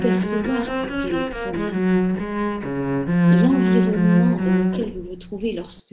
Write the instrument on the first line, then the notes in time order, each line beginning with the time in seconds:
cello
0.00 F#3
0.23 G#3
0.46 A#3
0.66 C4
0.89 C#4
1.11 C4
1.31 A#3
1.56 G#3
1.72 F#3
2.19 G#3
2.63 C#3
3.06 F3
3.49 F#3
3.94 F3
4.36 F#3